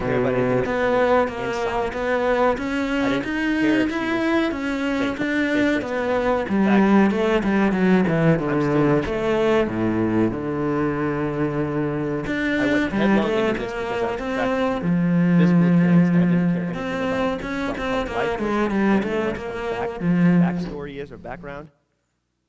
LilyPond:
\new Staff \with { instrumentName = "cello" } { \time 4/4 \tempo 4 = 93 b,4 b4 ais4 b4 | cis'4 dis'4 e'4 cis'4 | d'4 b4 g4 a8 g8 | fis8 e8 d4 a4 a,4 |
d2. d'4 | g8 a8 ais4 c'4 f4~ | f2 c'4 cis'8 c'8 | ais8 gis8 g8 a8 ais4 f4 | }